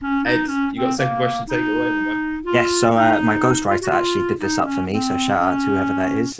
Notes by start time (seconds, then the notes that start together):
0.01 C#4
0.24 D#4
0.47 C#4
0.75 C4
0.97 A#3
1.47 D#4
2.43 F4
2.94 D#4
3.67 F4
3.81 F#4
3.89 F4
4.38 D#4
4.62 C#4
4.90 C4
5.37 C#4